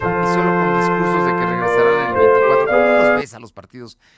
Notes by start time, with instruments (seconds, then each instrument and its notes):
0.00 tuba F3, trombone F4, horn A4, trumpet C5
1.60 tuba A#3, horn A#4, trumpet D5
2.11 tuba A3, horn C5, trumpet C5
2.41 trombone G4
2.66 tuba B3, trombone G#4, horn D5, trumpet F5